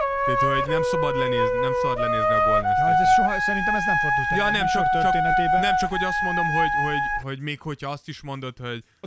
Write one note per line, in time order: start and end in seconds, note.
0.00 0.65 C#5
0.67 1.96 B4
1.96 2.61 D#5
2.62 3.27 F#5
3.27 4.57 G#5
4.57 5.88 F#5
5.90 7.21 G#5